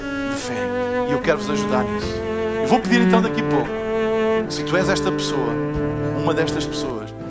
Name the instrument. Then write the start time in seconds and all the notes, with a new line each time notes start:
cello
0.00 C#4
0.41 B3
1.22 G#3
2.02 A3
2.83 F#3
3.24 D3
3.67 A3
4.44 D3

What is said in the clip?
de fé. E eu quero vos ajudar nisso. Eu vou pedir então daqui a pouco, se tu és esta pessoa, uma destas pessoas,